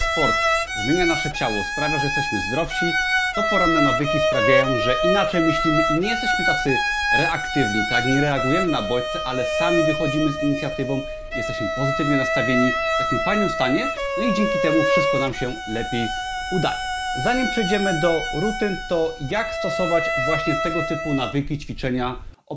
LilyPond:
\new Staff \with { instrumentName = "violin" } { \time 4/4 \tempo 4 = 90 e''4 fis''4 gis''2 | fis''4 e''4 dis''8 cis''8 dis''4 | e''4 fis''4 gis''4 fis''4~ | fis''8 e''8 dis''2.~ |
dis''4 e''2.~ | e''4 cis''2 fis''4~ | fis''1~ | fis''4 e''2. | }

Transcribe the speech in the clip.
sport zmienia nasze ciało, sprawia, że jesteśmy zdrowsi, to poranne nawyki sprawiają, że inaczej myślimy i nie jesteśmy tacy reaktywni, tak? Nie reagujemy na bodźce, ale sami wychodzimy z inicjatywą, jesteśmy pozytywnie nastawieni w takim fajnym stanie, no i dzięki temu wszystko nam się lepiej udaje. Zanim przejdziemy do rutyn, to jak stosować właśnie tego typu nawyki, ćwiczenia o